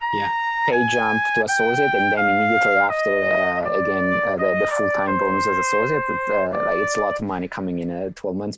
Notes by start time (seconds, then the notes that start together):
0.00 A#5
0.71 G#5
1.47 G5
2.17 F5
2.89 D#5
3.64 D5
4.38 D#5
4.71 D5
5.07 C5
6.51 D5